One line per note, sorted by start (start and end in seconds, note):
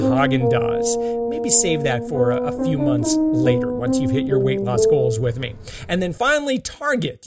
0.00 0.40 C4
0.40 2.12 A#3
2.14 2.57 B3
2.58 2.78 C4
2.78 3.00 D4
3.02 3.43 D#4
3.43 3.85 B3
3.85 4.28 C4
4.29 4.72 G3
4.74 5.17 A3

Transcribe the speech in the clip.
Haagen-Dazs. Maybe save that for a, a, few months later once you've hit your weight loss goals with me. And then finally, Target.